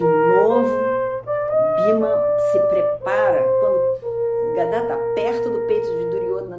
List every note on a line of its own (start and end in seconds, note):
0.00 0.48 A#4
0.48 1.23 C5
1.26 1.49 D5
1.49 1.99 D#5
2.00 3.00 D5
3.00 4.00 C5
4.02 6.50 A#4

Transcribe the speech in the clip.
novo, Bima se prepara quando Gadá está perto do peito de Duryodhana.